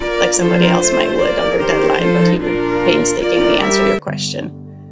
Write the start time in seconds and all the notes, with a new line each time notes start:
0.00 A#3 F4 A#4 D5
0.40 F3 A4 C5
0.59 A#4
0.81 A3 C5
1.18 A#3 D5
1.40 G4 A#4
1.51 G#4
1.59 D#3 G4 C5
1.98 F3 F4 A4
2.20 D#4
2.38 A#2 D4 F4
2.45 A#4
3.19 A#3 F4 A#4 D5
3.42 A3
3.58 G3 G4 E5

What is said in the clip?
like somebody else might would under deadline, but he would painstakingly answer your question.